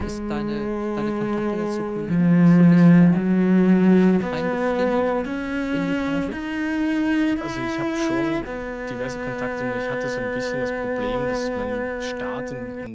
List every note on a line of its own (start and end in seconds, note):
0.00 2.08 G#3
2.09 3.14 F3
3.15 4.21 F#3
4.22 5.25 B3
5.25 6.30 C#4
6.32 7.37 D#4
7.37 8.42 E4
8.45 12.87 B3